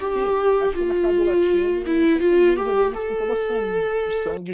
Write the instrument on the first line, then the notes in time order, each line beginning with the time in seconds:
viola
0.00 G4
0.74 F4
1.86 E4
2.20 F4
2.56 G4
2.94 A4